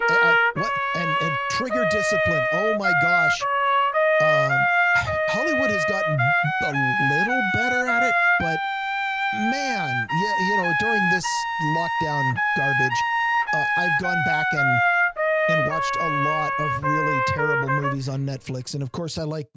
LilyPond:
\new Staff \with { instrumentName = "trumpet" } { \time 4/4 \tempo 4 = 107 ais'4 cis''2 dis''4~ | dis''4 f''4 cis''4 dis''4 | f''4 dis''2 f''8 fis''8 | gis''4 fis''4 f''4 g''4~ |
g''2 ais''4 gis''4 | ais''2 gis''4 ais''4 | gis''4 fis''4 f''4 dis''4 | cis''2 c''4 ais'8 c''16 cis''16 | }